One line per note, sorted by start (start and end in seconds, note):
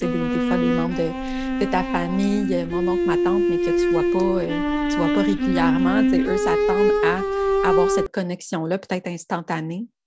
0.01 0.90 B3
0.90 2.69 C4
2.69 4.48 F4
4.48 5.37 D4
5.38 6.25 C4
6.25 7.15 G#4
7.17 8.06 G4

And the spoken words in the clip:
sais, des, fois des membres de, ta famille, euh, mon oncle, ma tante, mais que tu vois pas, euh, tu vois pas régulièrement. Tu sais, eux s'attendent à avoir cette connexion-là, peut-être instantanée,